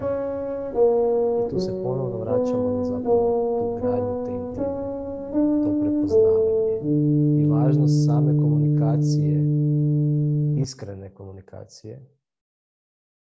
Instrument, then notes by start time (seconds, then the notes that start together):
tuba
0.00 C#4
0.74 A#3
1.54 F#3
2.27 B3
3.04 A#3
3.80 B3
4.57 C#4
5.32 D4
6.09 A3
6.81 D3